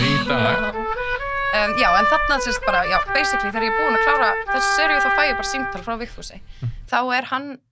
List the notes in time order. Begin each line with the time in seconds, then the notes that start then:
0.00 C#5
0.25 B4
0.73 A4
0.95 B4
1.18 C#5
1.65 D5
2.35 B4
2.61 C5
2.82 D5
3.06 G4
3.53 A4
4.46 G4